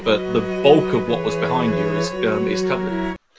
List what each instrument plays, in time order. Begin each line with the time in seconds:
0.00 cello F#3, viola F#4, violin B4 D#5
1.05 cello E3, viola G#4, violin C#5
2.11 cello F#3, viola F#4
2.63 violin A#4
2.89 viola E4